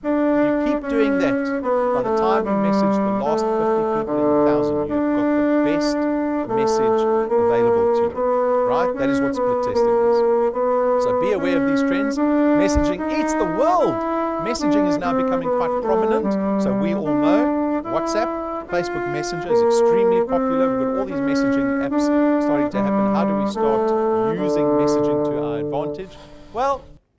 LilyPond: \new Staff \with { instrumentName = "bassoon" } { \time 4/4 \tempo 4 = 74 d'4 cis'4 b8 a8 g4 | a4 d4 d'2 | a4 ais4 b4 cis'8 b8 | ais4 b4 cis'4 d'4 |
dis'4 e'4 d'8 c'8 b8 a8 | g4 d'4 e'4 f'4 | ais4 c'4 cis'4 d'4 | g4 a4 d2 | }